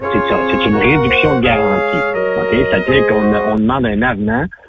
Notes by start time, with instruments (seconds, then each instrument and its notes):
0.00 tuba C#4, trombone F4, horn G#4, trumpet C#5
0.33 tuba C4
0.71 tuba A#3, trombone F#4, horn A#4
0.88 trumpet F#5
1.06 horn C5
1.43 tuba G#3, trombone G#4, horn C#5, trumpet F5
2.13 tuba F#3, trombone A#4, trumpet D#5
2.84 tuba G#3, trombone G#4, horn C5
3.20 trombone F#4